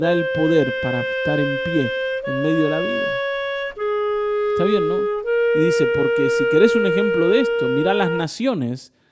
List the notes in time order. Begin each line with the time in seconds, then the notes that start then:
0.00 C5
2.22 C#5
3.76 G#4
5.23 A#4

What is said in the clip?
da el poder para estar en pie en medio de la vida. Está bien, ¿no? Y dice, porque si querés un ejemplo de esto, mira las naciones